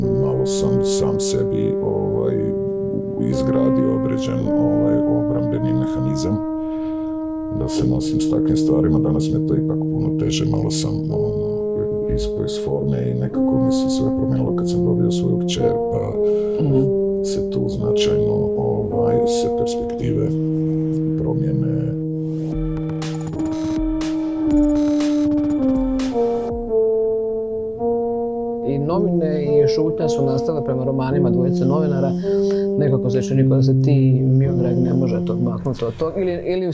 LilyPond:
\new Staff \with { instrumentName = "tuba" } { \time 4/4 \tempo 4 = 54 g2. c'4 | d'4 dis'2 dis4~ | dis2 gis2 | c'4 f4 ais8 gis8 g4 |
gis4 ais4 dis2~ | dis4 dis'4 d'4 c'8 ais8 | a4 ais4 f8 a8 ais4 | f4 g4 c4 f4 | }